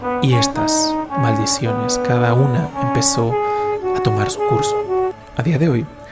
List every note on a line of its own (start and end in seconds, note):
0.01 0.28 B3
0.29 0.53 C#4
0.53 1.06 D#4
1.06 1.60 C#4
1.62 2.70 B3
2.70 3.24 C#4
3.28 3.78 G#4
3.78 4.32 F#4
4.35 4.85 G#4
4.85 5.11 F#4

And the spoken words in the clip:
Y estas maldiciones, cada una empezó a tomar su curso. A día de hoy,